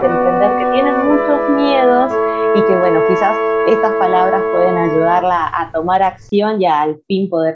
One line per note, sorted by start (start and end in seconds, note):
0.00 1.04 B3
0.00 1.05 F#4
0.00 2.10 B4
0.00 2.10 D5
1.04 2.09 G#3
1.04 5.29 E4
2.09 5.25 A3
2.09 5.26 A4
2.09 5.26 C#5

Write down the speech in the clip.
de emprender, que tienen muchos miedos y que, bueno, quizás estas palabras pueden ayudarla a tomar acción y al fin poder